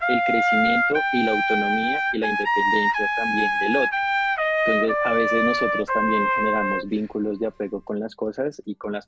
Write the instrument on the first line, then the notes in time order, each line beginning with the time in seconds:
trumpet
0.00 F5
0.93 G5
2.21 G#5
2.45 A#5
2.94 G#5
3.91 G5
4.37 D#5
4.88 D5
5.88 C5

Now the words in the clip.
el crecimiento y la autonomía y la independencia también del otro. Entonces, a veces nosotros también generamos vínculos de apego con las cosas y con las